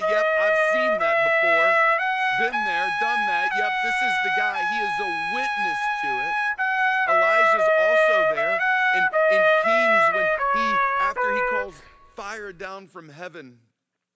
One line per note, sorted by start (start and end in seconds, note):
0.00 0.99 D#5
0.99 1.98 E5
1.98 2.49 F#5
2.51 3.51 G#5
3.51 4.52 F#5
4.53 6.56 G#5
6.57 7.07 F#5
7.07 7.58 E5
7.58 8.34 D#5
8.36 8.59 E5
8.59 9.10 F#5
9.12 9.63 D#5
9.63 10.12 E5
10.12 10.37 D#5
10.38 11.14 C#5
11.16 11.67 B4